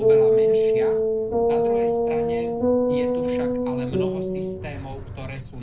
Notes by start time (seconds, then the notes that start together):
0.00 A3
1.31 A#3
2.60 B3
3.92 F#3